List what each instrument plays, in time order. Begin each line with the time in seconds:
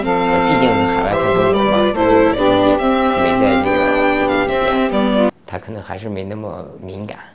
0.00 bassoon F3, viola C4, saxophone A4, violin F5
1.08 bassoon E3, viola G4, saxophone C5, violin E5
1.32 bassoon F3
1.51 bassoon G3, saxophone B4, violin D5
1.74 viola F4
1.92 bassoon A3, viola E4, saxophone A4, violin C5
2.32 bassoon B3, viola D4, saxophone G4, violin D5
2.78 viola C4, bassoon C4, violin E5
3.45 violin F5
3.63 bassoon B3, viola D4, violin G5
4.27 violin F5
4.48 bassoon C4, viola C4, violin E5
4.89 bassoon G3, viola B3, violin D5
5.12 saxophone F4